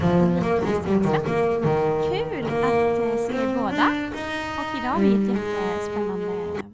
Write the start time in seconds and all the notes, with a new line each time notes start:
0.01 F3
0.41 A#3
0.64 G#3
0.85 G3
1.04 D#3
1.26 A#3
1.63 D#3
2.48 A#3
3.31 C4
3.70 D4
4.14 D#4
4.93 G3
5.34 G#3